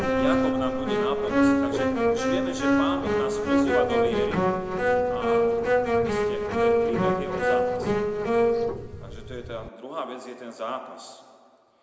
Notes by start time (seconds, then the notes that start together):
0.00 C4
0.86 G#3
1.29 C#4
1.76 C4
1.95 A#3
2.17 C4
2.59 C#4
3.04 G#3
3.45 C#4
3.68 B3
3.89 A#3
4.11 G#3
4.34 F#3
4.77 B3
5.20 A#3
5.65 B3
5.84 A#3
6.07 G#3
6.51 A#3
6.96 F#3
7.38 B3
7.85 G#3
8.25 A#3